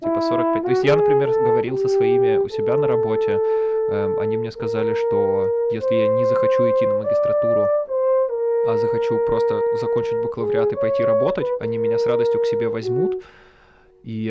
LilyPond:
\new Staff \with { instrumentName = "horn" } { \time 4/4 \tempo 4 = 145 e'4. fis'8 gis'4 a'4 | g'2 a'2~ | a'2. ais'4~ | ais'2 c''2~ |
c''4 d''2 c''4 | ais'1~ | ais'4 gis'4 cis''4. b'8 | ais'2. fis'4 | }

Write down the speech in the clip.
типа 45. То есть я, например, говорил со своими у себя на работе, э, они мне сказали, что если я не захочу идти на магистратуру, а захочу просто закончить бакалавриат и пойти работать, они меня с радостью к себе возьмут, и